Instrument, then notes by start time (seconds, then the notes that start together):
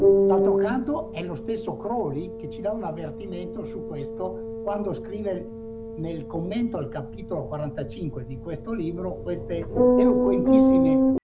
tuba
0.00 G3
0.68 A3
9.76 B3
10.45 C4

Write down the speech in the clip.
D'altro canto è lo stesso Crowley che ci dà un avvertimento su questo quando scrive nel commento al capitolo 45 di questo libro queste eloquentissime